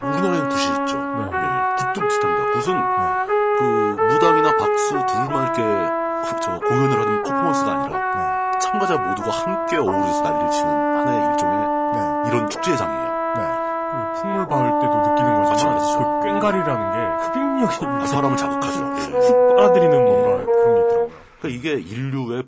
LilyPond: \new Staff \with { instrumentName = "trombone" } { \time 4/4 \tempo 4 = 91 cis'2 fis'4 gis'4 | fis'4 gis'4 a'4 gis'8 fis'8 | e'2 gis'4 cis'4 | fis'2 e'4 d'4~ |
d'2. e'4~ | e'2 d'2~ | d'4 e'2 cis'4~ | cis'4 b2 ais4 | }